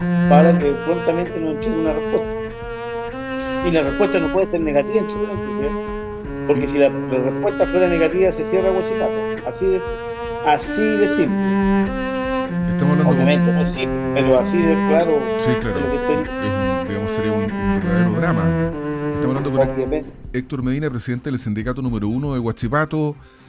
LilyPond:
\new Staff \with { instrumentName = "cello" } { \time 4/4 \tempo 4 = 96 f4 ais4 a2 | ais4 c'4 cis'4 gis4~ | gis2 cis2 | cis'4 a2 ais4~ |
ais4 d'4 g4 c'4 | f2 c4 g4 | a4 b4 c'4 a4 | g8 f8 e4 d4 c4 | }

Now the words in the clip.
para que prontamente nos llegue una respuesta. Y la respuesta no puede ser negativa, en paréntesis, porque si la, respuesta fuera negativa, se cierra Huachipato. Así de, así de simple. Estamos hablando Obviamente, no es simple, pero así de claro. Sí, claro. Es un, digamos, sería un, verdadero drama. Estamos hablando con Héctor Medina, presidente del sindicato número uno de Huachipato.